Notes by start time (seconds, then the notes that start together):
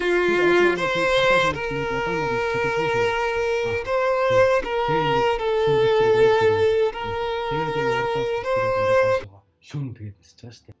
0.00 F4
0.76 C5
1.53 A#4
3.85 C5
4.64 A#4
5.38 A4
6.92 A#4
8.43 C5